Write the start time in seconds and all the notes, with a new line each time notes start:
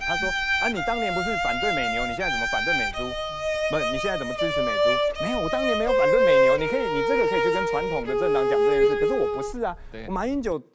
0.00 G5
0.75 F5
2.20 G5
2.93 D#5
4.37 D5
5.15 D#5
5.87 C5
6.58 A#4
8.05 G#4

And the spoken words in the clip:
他说啊，你当年不是反对美牛，你现在怎么反对美猪？不，你现在怎么支持美猪？没有，我当年没有反对美牛。你可以，你这个可以去跟传统的政党讲这件事。可是我不是啊，马英九。